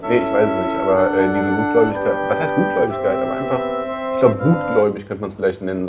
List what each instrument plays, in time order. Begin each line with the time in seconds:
0.00 bassoon C#4, horn E4, saxophone A4, clarinet E5
0.95 bassoon D4, horn D4, clarinet F#5
1.92 bassoon B3, saxophone G4, clarinet G5
2.89 bassoon C4, horn C4, clarinet E5
3.38 horn B3
3.86 horn C4, saxophone C5
4.36 horn D4, saxophone B4, clarinet F5